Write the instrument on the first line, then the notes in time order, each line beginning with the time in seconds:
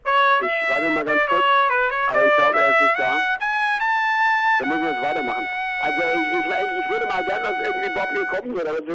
trumpet
0.05 C#5
0.42 E5
1.07 D5
1.27 C#5
1.69 B4
1.90 C#5
2.13 D5
2.53 E5
2.95 F#5
3.40 G#5
3.80 A5
4.63 F#5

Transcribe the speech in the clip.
ich warte mal ganz kurz, aber ich glaube, er ist nicht da. Da müssen wir jetzt weitermachen. Also ich, ich, ich würde mal gerne, dass irgendwie Bob hier kommen würde, aber wir